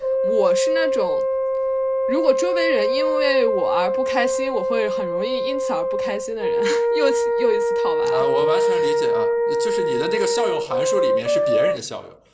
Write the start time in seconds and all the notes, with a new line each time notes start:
0.00 C5
6.39 A#4
10.69 C5
11.24 D5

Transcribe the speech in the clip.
我是那种。如果周围人因为我而不开心，我会很容易因此而不开心的人， 又次又一次套娃。啊，我完全理解啊，就是你的那个效用函数里面是别人的效用，